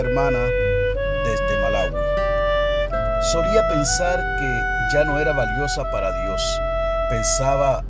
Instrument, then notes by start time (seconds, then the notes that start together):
clarinet
0.00 B4
0.95 C#5
1.92 D5
2.89 E5
3.85 F#5
5.81 E5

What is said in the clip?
hermana desde Malawi. Solía pensar que ya no era valiosa para Dios. Pensaba,